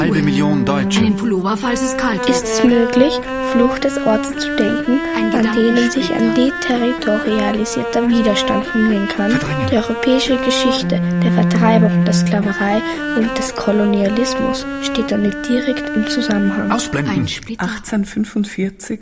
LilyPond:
\new Staff \with { instrumentName = "cello" } { \time 4/4 \tempo 4 = 111 g2. c'4 | b8 a8 b4 c'4 cis'4 | d'4 e'4 f'4 e'4 | f'8 e'8 d'8 c'8 ais4 c'4 |
f'8 e'8 d'8 c'8 ais4 c'4 | f2. f'8 e'8 | d'8 c'8 ais4 c'4 cis'4 | d'1 | }